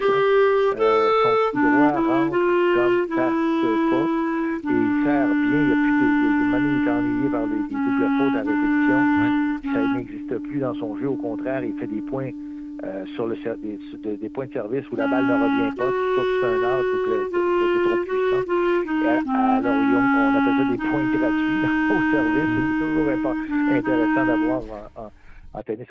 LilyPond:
\new Staff \with { instrumentName = "clarinet" } { \time 4/4 \tempo 4 = 78 g'4 a'4 d'8 e'8 f'4 | e'2 d'2~ | d'2 cis'4 d'4~ | d'8 cis'8 d'2.~ |
d'2.~ d'8 cis'8~ | cis'8 fis'2 f'4 fis'8 | f'8 dis'8 c'8 cis'4. dis'4~ | dis'2~ dis'8 d'8 dis'4 | }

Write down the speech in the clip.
ça, euh, son coup droit rentre comme ça se peut pas et il sert bien. Il y a plus de, il de manière, il est ennuyé par les, des doubles fautes à répétition. Ça n'existe plus dans son jeu. Au contraire, il fait des points euh, sur le des, des, points de service où la balle ne revient pas, soit que c'est un as ou que, que c'est trop puissant. alors, on appelle ça des points gratuits au service. Mm-hmm. C'est toujours intéressant d'avoir en, en, tennis.